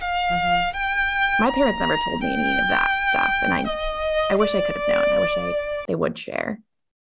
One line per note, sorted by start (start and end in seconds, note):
0.00 0.73 F5
0.73 1.46 G5
1.48 2.21 A#5
2.21 3.64 G5
3.64 4.37 D#5
4.39 5.85 D5